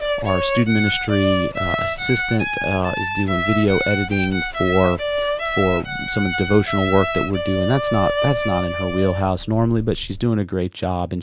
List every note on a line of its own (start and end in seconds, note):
0.00 0.21 D5
0.25 0.65 C#5
0.65 1.08 F#5
1.08 1.51 D5
1.55 1.97 E5
1.97 2.39 F#5
2.39 2.81 G#5
2.84 3.26 A5
3.27 3.67 E5
3.67 4.09 F#5
4.10 4.31 G5
4.31 4.53 F#5
4.53 4.96 E5
4.98 5.39 D5
5.39 5.81 E5
5.84 6.65 F#5
6.65 7.30 E5
7.33 9.26 D5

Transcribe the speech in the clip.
our student ministry uh, assistant uh, is doing video editing for for some of the devotional work that we're doing. That's not that's not in her wheelhouse normally, but she's doing a great job and